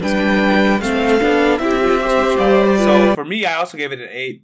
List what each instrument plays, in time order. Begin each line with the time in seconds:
0.00 cello G3, viola D4, violin B4 G5
0.80 cello A3, viola C4, violin A4 F5
1.19 cello B3, viola D4
1.57 cello C4, viola E4, violin G4 E5
1.81 viola F4
2.00 viola G4, violin C5
2.38 cello G3, violin D5
2.77 viola F4, violin B4